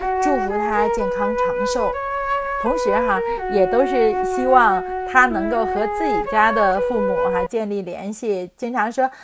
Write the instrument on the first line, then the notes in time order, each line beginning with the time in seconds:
flute
0.00 F#4
0.48 G#4
0.74 A#4
0.97 B4
1.93 C#5
2.65 B4
3.13 A#4
3.38 F#4
5.30 E4
5.52 F#4
5.76 G#4
6.25 C#5
6.75 B4